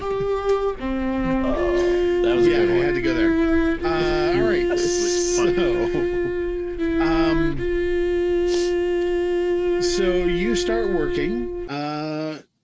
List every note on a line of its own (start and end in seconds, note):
0.00 0.75 G4
0.79 1.54 C4
1.56 3.02 F4
3.02 3.77 E4
3.80 6.78 F4
6.78 7.53 E4
7.58 11.68 F4